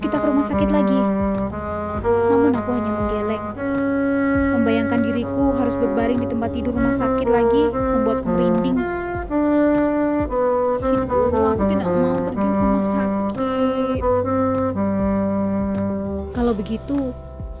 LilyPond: \new Staff \with { instrumentName = "bassoon" } { \time 4/4 \tempo 4 = 118 gis4 g2 gis4 | ais4 gis2 cis'4~ | cis'2~ cis'16 cis4.~ cis16~ | cis4~ cis16 cis'8 c'8 ais4 c'8.~ |
c'16 f4 f'4 d'4.~ d'16~ | d'16 b4 c'8 b8 a8 g8 f8.~ | f16 g2 c'4~ c'16 b8 | c'4 g2. | }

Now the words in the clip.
kita ke rumah sakit lagi." Namun aku hanya menggeleng. Membayangkan diriku harus berbaring di tempat tidur rumah sakit lagi membuatku merinding. Ibu, aku tidak mau pergi ke rumah sakit. Kalau begitu,